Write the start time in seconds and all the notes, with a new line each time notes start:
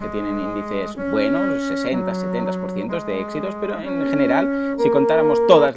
0.00 G#3
0.95 C#4
1.91 F#3
2.87 G#3
3.82 C#4
4.77 A#3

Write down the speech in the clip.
que tienen índices buenos, 60, 70% de éxitos, pero en general, si contáramos todas